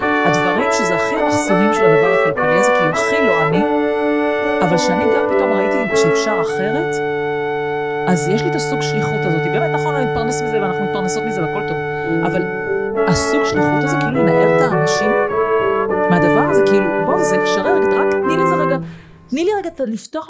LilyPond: <<
  \new Staff \with { instrumentName = "trumpet" } { \time 4/4 \tempo 4 = 102 d''4 e''4 fis''4 e''4 | d''4 e''4 fis''2~ | fis''4 e''2 fis''4~ | fis''1~ |
fis''1~ | fis''2 e''4 fis''4 | e''4 d''4 cis''4 d''4 | b'4 d''4 b'4 c''4 | }
  \new Staff \with { instrumentName = "horn" } { \time 4/4 a'2~ a'8 d''8 cis''4 | b'4 a'2. | b'2 a'2~ | a'1~ |
a'1~ | a'1 | gis'4 a'8 b'8 a'2 | g'4 a'4 g'2 | }
  \new Staff \with { instrumentName = "trombone" } { \time 4/4 fis'4 e'4 d'8 a'4 g'8 | fis'4 e'4 d'2~ | d'2 cis'4 d'4~ | d'1~ |
d'1~ | d'2 cis'4 d'8 cis'8 | b4 fis'4 e'4 d'4~ | d'2. c'4 | }
  \new Staff \with { instrumentName = "tuba" } { \time 4/4 d'4 cis'4 d'4 a4 | b4 cis'4 d'4. cis'8 | b8 a8 g4 a4 d4~ | d1~ |
d1~ | d8 e8 fis8 g8 a4 d4 | e4 fis8 gis8 a8 g8 fis8 d8 | g4 fis4 g4 e4 | }
>>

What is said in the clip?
הדברים שזה הכי המחסומים של הדבר הכלכלי הזה, כאילו, הכי לא אני, אבל שאני גם פתאום ראיתי שאפשר אחרת, אז יש לי את הסוג שליחות הזאת, באמת נכון, אני מתפרנס מזה ואנחנו מתפרנסות מזה והכל טוב, אבל הסוג שליחות הזה, כאילו לנער את האנשים מהדבר הזה, כאילו, בואי, זה אפשרי רגע, רק תני לזה רגע, תני לי רגע לפתוח